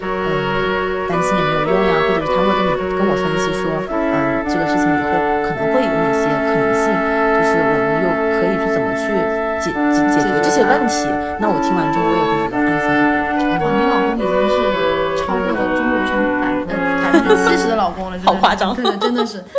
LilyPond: <<
  \new Staff \with { instrumentName = "flute" } { \time 4/4 \tempo 4 = 108 cis''2 d''4 e''4 | d''4 cis''2 e''4 | fis''2 e''2~ | e''1~ |
e''4. fis''2~ fis''8~ | fis''8 a''2 fis''4.~ | fis''4. d''4 cis''4. | b'2 cis''4 a'4 | }
  \new Staff \with { instrumentName = "oboe" } { \time 4/4 ais'2 b'4 cis''4 | b'4 ais'2 a'4~ | a'1~ | a'1~ |
a'1~ | a'4. cis''4 a'4. | b'8 cis''4 b'2 ais'8 | fis'2 gis'4 fis'4 | }
  \new Staff \with { instrumentName = "clarinet" } { \time 4/4 fis'2. g'4 | fis'2. e'4 | d'2 cis'2~ | cis'1~ |
cis'4. d'2~ d'8~ | d'8 e'2 d'4.~ | d'8 cis'4 fis'4 g'4 fis'16 e'16 | dis'4 d'4 cis'2 | }
  \new Staff \with { instrumentName = "bassoon" } { \time 4/4 fis2 b4 ais4 | b4 fis2 cis'4 | d'4 d4 a2~ | a1~ |
a4. d'4 d4 d'8~ | d'8 cis'4 a4 d'4.~ | d'8 ais4 b4 e4 fis8 | b,2 f4 fis4 | }
>>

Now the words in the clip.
嗯。担心也没有用呀，或者是他会跟你跟我分析说，嗯，这个事情以后可能会有哪些可能性，就是我们又可以去怎么去解解解决这些问题。那我听完之后，我也会觉得安心很多。哇，你老公已经是超过了中国全百呃百分之七十的老公了，真的好夸张对的，真的是。